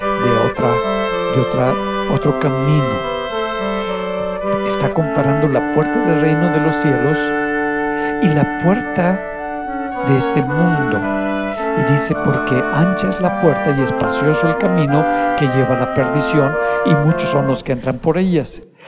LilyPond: <<
  \new Staff \with { instrumentName = "flute" } { \time 4/4 \tempo 4 = 109 d''4 c''8 e''8 d''2 | e''2. d''4~ | d''4 e''4 fis''2~ | fis''1~ |
fis''8 e''8 fis''2. | e''2 d''2~ | d''4 c''4 d''8 dis''8 f''4 | dis''2 d''4 c''4 | }
  \new Staff \with { instrumentName = "oboe" } { \time 4/4 b'4 c''2 b'4 | c''1 | b'4 a'2.~ | a'1~ |
a'2 cis''4 fis'4 | b'4 a'4 fis'2 | g'4. f'4. g'4~ | g'4 f'2. | }
  \new Staff \with { instrumentName = "clarinet" } { \time 4/4 g'4 a'2 g'4~ | g'2 a'2 | g'4 cis'4 d'2~ | d'1~ |
d'2 cis'4 d'4~ | d'4 cis'4 a2 | ais4 c'4 ais8 c'8 d'4 | c'2 ais4 a4 | }
  \new Staff \with { instrumentName = "bassoon" } { \time 4/4 g4 a8 g8 f4 g4 | c4 c'8 b8 a8 g8 fis4 | g4 a4 d2~ | d1 |
d'4. cis'8 b8 ais8 b8 a8 | g4 a4 d2 | g4 a4 ais4 b4 | c'4 a4 ais4 f4 | }
>>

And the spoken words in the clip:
de otra, de otra, otro camino. Está comparando la puerta del reino de los cielos y la puerta de este mundo. Y dice, porque ancha es la puerta y espacioso el camino que lleva a la perdición, y muchos son los que entran por ellas.